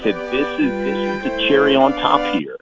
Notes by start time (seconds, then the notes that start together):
0.00 B3 G4 D5 G5
0.60 G3 F4 B4
1.20 A3 E4 C5
1.79 B3 D4 D5 F5